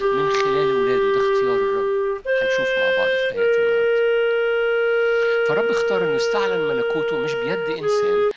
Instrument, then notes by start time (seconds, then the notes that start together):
clarinet
0.00 G4
2.24 C5
3.34 A#4
7.79 G#4